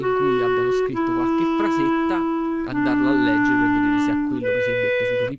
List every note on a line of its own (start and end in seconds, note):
0.00 0.88 F#4
0.92 2.69 E4
2.70 4.41 D4
4.41 5.29 B4